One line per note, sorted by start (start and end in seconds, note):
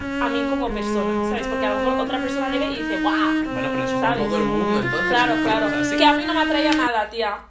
0.00 0.66 C#4
0.69 1.38 G#3
1.39 2.07 C4
2.07 2.76 C#4
2.76 3.45 D#4
3.45 4.14 C4
4.17 4.82 G#3
4.82 5.15 F4
5.15 5.50 D#4
5.52 6.21 D4
6.22 6.87 D#4